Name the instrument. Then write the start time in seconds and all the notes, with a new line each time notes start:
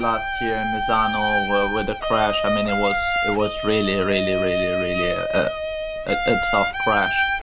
violin
0.00 G5
2.01 D#5
2.67 F5
3.39 D#5
6.07 F5
6.73 G5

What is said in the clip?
last year in Misano uh, with the crash. I mean, it was it was really really really really a, a, a tough crash.